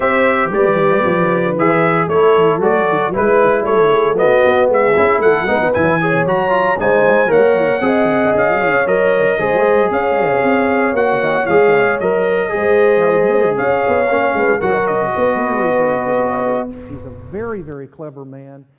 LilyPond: <<
  \new Staff \with { instrumentName = "trumpet" } { \time 4/4 \tempo 4 = 115 e''4 d''2 e''4 | cis''4 d''4 b'4 cis''4 | dis''4 e''4 fis''4 gis''4 | ais''4 gis''4 fis''2 |
f''4 dis''2 f''4~ | f''4 fis''4 f''4 dis''4~ | dis''2 f''2 | fis''8 dis''2.~ dis''8 | }
  \new Staff \with { instrumentName = "horn" } { \time 4/4 c''4 b'2. | a'2 b'4 a'8 gis'8 | fis'4 gis'4 a'8 b'4 cis''8~ | cis''4 c''4 cis''4 dis''4~ |
dis''8 cis''4. c''4 cis''4~ | cis''1 | c''2 cis''4. b'8 | ais'4 b'2. | }
  \new Staff \with { instrumentName = "trombone" } { \time 4/4 g'2. gis'4 | e'4 fis'4 e'2 | b4. e'4 dis'8 e'8 gis'8 | fis'8 f'8 dis'4 ais'4 gis'4~ |
gis'4 ais'4 gis'2~ | gis'4 fis'4 gis'4 ais'4 | gis'2. cis'4 | fis'1 | }
  \new Staff \with { instrumentName = "tuba" } { \time 4/4 c'4 g4 f4 e4 | a4 fis4 gis4 a4~ | a8 b8 gis8 cis'8 a8 b8 e4 | fis4 gis4 ais4 c'4 |
cis'4 fis4 gis4 cis'4 | c'4 ais4 gis4 fis4 | gis2 cis'8 b8 ais8 gis8 | fis4 b2. | }
>>